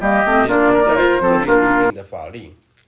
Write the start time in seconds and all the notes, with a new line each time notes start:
0.00 G3 A#3 G4 D#5
0.25 A3 C4
0.47 A#3 D4 F4 D5
0.73 A#4
0.85 D#4
0.96 F4 C5
1.20 F3 C4 A4
1.44 A#3 D4 F4 A#4